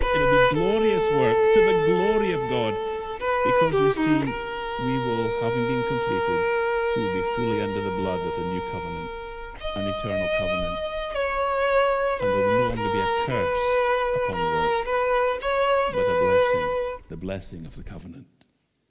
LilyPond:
\new Staff \with { instrumentName = "violin" } { \time 4/4 \tempo 4 = 113 b'4 a'2.~ | a'2 b'4 g'8 dis'8 | ais'1~ | ais'1~ |
ais'2 dis''2~ | dis''4 cis''2 b'4 | ais'4 b'2 ais'4 | b'4 cis''4 b'2 | }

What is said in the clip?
It'll be glorious work to the glory of God. Because you see, we will, having been completed, we will be fully under the blood of the new covenant, an eternal covenant and there will no longer be a curse upon work, but a blessing, the blessing of the covenant.